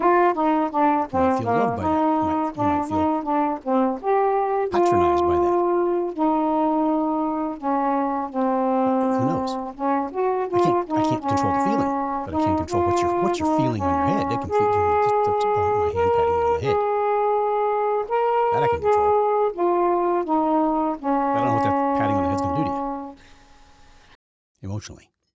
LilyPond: \new Staff \with { instrumentName = "saxophone" } { \time 4/4 \tempo 4 = 83 f'8 dis'8 d'8 c'8 ais8 dis'4 d'8 | dis'8 d'8 c'8 g'4 f'4.~ | f'8 dis'2 cis'4 c'8~ | c'4. cis'8 fis'8 f'8 dis'8 cis'8~ |
cis'4 dis'8 f'4 dis'8 cis'4 | gis'2 ais'4 gis'4~ | gis'4 ais'4 gis'4 f'4 | dis'4 cis'2. | }